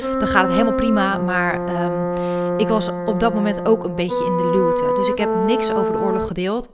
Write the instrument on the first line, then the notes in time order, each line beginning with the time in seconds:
bassoon
0.00 C4
1.09 F3
4.07 B3
5.17 A3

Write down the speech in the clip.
dan gaat het helemaal prima. Maar um, ik was op dat moment ook een beetje in de luwte. Dus ik heb niks over de oorlog gedeeld.